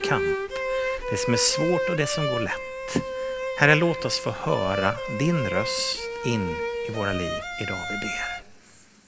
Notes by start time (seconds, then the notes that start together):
0.00 G4
0.49 C5
1.01 B4
1.49 C5
1.97 D5
2.49 C5
4.47 D5
4.95 C5
5.95 A#4
6.94 D#5
7.41 F5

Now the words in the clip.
kamp, det som är svårt och det som går lätt. Herre, låt oss få höra din röst in i våra liv idag vi ber.